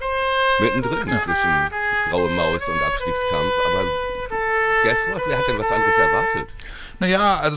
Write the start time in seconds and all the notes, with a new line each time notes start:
0.00 C5
0.82 A#4
1.07 G#4
1.27 G4
1.71 G#4
2.17 C5
2.60 C#5
2.99 B4
4.30 A4
5.17 B4
5.61 A4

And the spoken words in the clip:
mittendrin ja. zwischen Graue Maus und Abstiegskampf, aber guess what? Wer hat denn was anderes erwartet? Naja, also